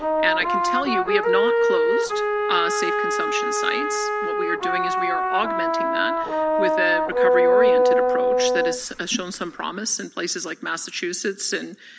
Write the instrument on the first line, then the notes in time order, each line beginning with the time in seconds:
trombone
0.00 D#4
0.42 F4
0.85 F#4
1.06 G#4
1.23 A#4
2.09 G#4
4.61 F#4
5.43 E4
6.27 D#4
7.11 B3